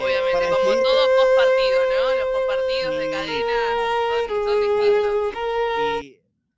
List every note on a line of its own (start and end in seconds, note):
0.00 3.26 C5
3.26 4.28 A#4
4.28 5.32 G#4
5.34 6.02 A#4